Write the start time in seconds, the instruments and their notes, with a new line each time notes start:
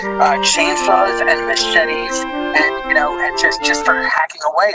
0.00 bassoon G3, clarinet G4, oboe A#4, flute A#5
0.29 oboe C5
0.51 bassoon D4, clarinet F4, oboe D5, flute A5
0.78 bassoon C4
1.02 bassoon A#3, flute G5
1.55 bassoon A3, oboe C5
1.80 bassoon A#3
2.06 bassoon C4, clarinet E4
2.31 bassoon D4, clarinet F4
2.55 bassoon E4, clarinet G4
2.82 bassoon C4, clarinet E4
3.06 clarinet F4, bassoon F4, flute A5
3.30 bassoon E4, clarinet G4
3.58 bassoon D4, clarinet A4, oboe F5
3.84 bassoon C4, oboe E5